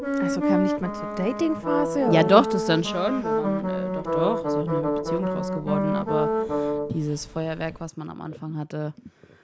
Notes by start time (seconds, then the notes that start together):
0.00 C#4
0.39 D4
0.82 G#3
1.62 E3
1.99 A3
2.83 G#3
3.22 A3
3.42 G3
3.62 F#3
4.04 E3
4.42 D3
4.66 E3
4.81 D3
5.04 E3
5.20 F#3
5.65 G3
6.05 A3
6.48 D3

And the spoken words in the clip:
also kam nicht mal zur Dating-Phase? Ja, oder? doch, das dann schon. Wir waren, äh, doch, doch, ist auch eine Beziehung draus geworden, aber dieses Feuerwerk, was man am Anfang hatte,